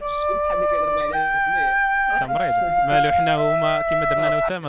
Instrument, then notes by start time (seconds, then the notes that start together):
flute
0.00 D5
1.12 G5
2.27 F5
3.37 E5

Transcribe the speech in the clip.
في الجبل صاحبي كيضرب على رجليه. تمريض مالو حنا هما كيما درنا أنا وسام